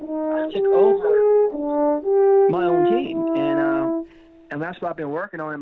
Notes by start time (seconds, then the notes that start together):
0.00 D#4
0.52 G4
0.99 G#4
1.52 D4
2.02 G4
2.53 F4
3.04 E4